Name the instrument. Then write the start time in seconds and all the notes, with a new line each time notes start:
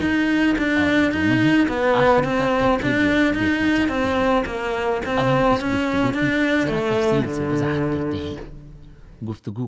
cello
0.00 D#4
0.58 D4
1.11 D#4
1.68 B3
2.23 C4
2.82 D4
3.34 D#4
3.88 C4
4.45 A#3
5.05 C4
5.60 C#4
6.13 D4
6.67 A3
7.24 D3